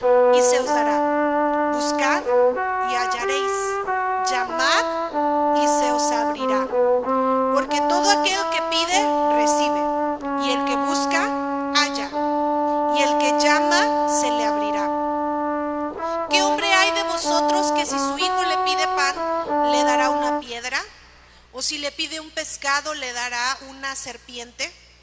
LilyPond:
\new Staff \with { instrumentName = "trombone" } { \time 4/4 \tempo 4 = 94 b4 d'2~ d'8 b8 | fis'4 g'4 fis'4 e'4 | d'2 c'8 b8 c'4 | d'4 e'4 d'2 |
cis'2. d'4~ | d'1~ | d'4 e'8 d'8 e'4 d'4 | cis'8 fis'4. e'8 d'4. | }